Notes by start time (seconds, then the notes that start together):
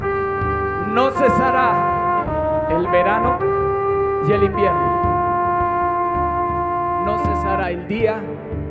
0.01 G4
1.14 F4
2.26 D#4
2.84 F4
3.39 G4
4.52 F4